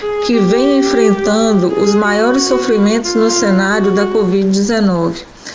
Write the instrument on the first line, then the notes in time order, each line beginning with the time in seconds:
violin
0.00 G#4
0.33 G4
1.69 G#4
2.03 F#4
3.02 F4
3.70 F#4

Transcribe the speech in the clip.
que vem enfrentando os maiores sofrimentos no cenário da Covid-19.